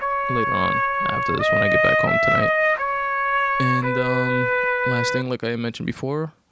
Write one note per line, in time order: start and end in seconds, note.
0.00 1.38 C#5
1.38 2.07 D#5
2.07 2.41 E5
2.41 2.76 D#5
2.77 3.82 C#5
3.82 5.22 B4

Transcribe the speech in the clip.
later on after this when I get back home tonight. And um, last thing, like I mentioned before,